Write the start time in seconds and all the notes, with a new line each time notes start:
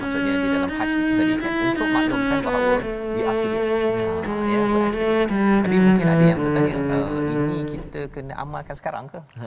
0.00 C#4
0.68 D#4
1.40 E4
1.76 D#4
2.10 C#4
2.44 B3
2.81 A3
4.25 G#3
4.93 A3
5.29 G3
5.66 F#3
6.00 E3
6.36 D3
6.72 C#3
7.06 D3